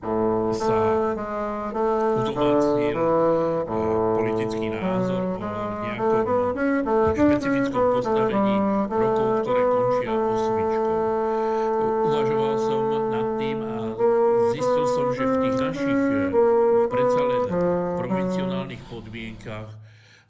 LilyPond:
\new Staff \with { instrumentName = "bassoon" } { \time 4/4 \tempo 4 = 103 a,4 a4 gis4 a4 | d4 e4~ e16 a,4.~ a,16~ | a,16 fis4 gis4 a8 b8 cis'8 a16~ | a16 d'8 cis'8 b8 a8 g4 a8.~ |
a16 b4 a2~ a8.~ | a1 | ais4 b4 c'4 cis'4 | ais4 b4 f4 fis4 | }